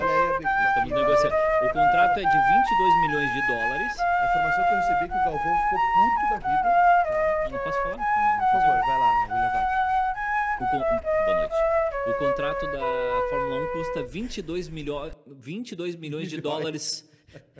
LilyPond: \new Staff \with { instrumentName = "flute" } { \time 4/4 \tempo 4 = 136 c''4 g''4 d''4 dis''4 | f''4 g''4 ais''4 gis''4~ | gis''4 f''2~ f''8 fis''8 | gis''4 ais''4 gis''8 fis''8 f''4 |
dis''4 cis''4 gis''4 fis''4 | ais''4 fis''2 gis''4 | fis''8 e''8 dis''4 e''4 cis''4~ | cis''4 b'2. | }